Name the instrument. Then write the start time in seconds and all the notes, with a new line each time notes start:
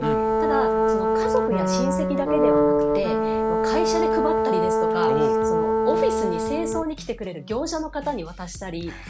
bassoon
0.00 A3
1.49 F#3
2.24 D3
3.02 A3